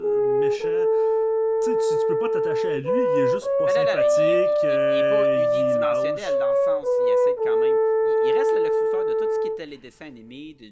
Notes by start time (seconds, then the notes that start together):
0.00 G#4
0.60 A4
2.84 B4
3.42 C#5
3.95 D5
6.23 C#5
6.82 B4
7.37 A4